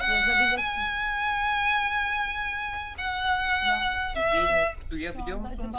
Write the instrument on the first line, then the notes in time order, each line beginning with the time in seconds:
violin
0.00 F#5
0.57 G#5
2.97 F#5
4.15 E5